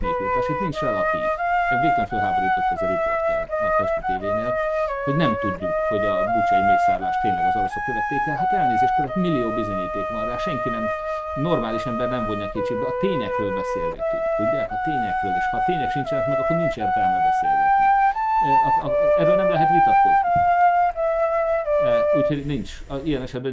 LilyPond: \new Staff \with { instrumentName = "flute" } { \time 4/4 \tempo 4 = 86 b'4 dis''4 f''4 fis''4 | e''4 dis''8 e''16 fis''16 dis''4 cis''4 | dis''4 f''4 fis''4 gis''4 | fis''4 dis''2.~ |
dis''2 b'2 | e''4 fis''2 e''4 | fis''4 g''4 a''4 d''4 | g''4 f''4 e''4 d''4 | }